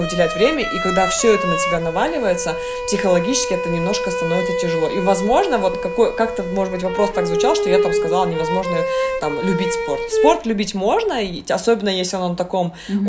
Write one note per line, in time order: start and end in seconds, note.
0.00 0.59 D#5
0.60 1.19 E5
1.19 1.78 C#5
1.79 6.84 B4
6.85 7.13 A#4
7.13 8.32 G#4
8.32 8.62 A#4
8.62 9.21 C5
9.22 10.09 A#4
10.09 10.39 A4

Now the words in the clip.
уделять время, и когда все это на тебя наваливается, психологически это немножко становится тяжело. И, возможно, вот какой, как-то, может быть, вопрос так звучал, что я там сказала, невозможно там любить спорт. Спорт любить можно, и, особенно если он на таком mm-hmm.